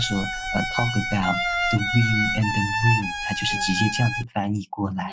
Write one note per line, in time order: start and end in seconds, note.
0.00 1.21 F#5
1.22 1.78 F5
1.78 2.39 F#5
2.41 3.02 A5
3.02 4.23 G#5